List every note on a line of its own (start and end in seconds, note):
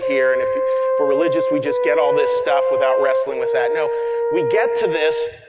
0.00 1.64 C5
1.64 2.44 B4
2.44 3.26 C5
3.27 5.33 A#4